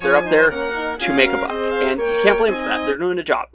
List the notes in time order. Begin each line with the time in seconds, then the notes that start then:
0.00 F3 F4 C#5 G#5
0.23 D#4 C5
0.49 A#3 C#4 A#4 F#5
0.74 D#4
0.98 C#4 F4 G#4 F5
1.21 F#4 A#4
1.47 C4 G#4 C5 D#5
1.70 F5
1.95 A#3 A#4 C#5 G5
2.45 C4 D#4 D#5 G#5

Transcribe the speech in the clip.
They're up there to make a buck. And you can't blame them for that. They're doing a job.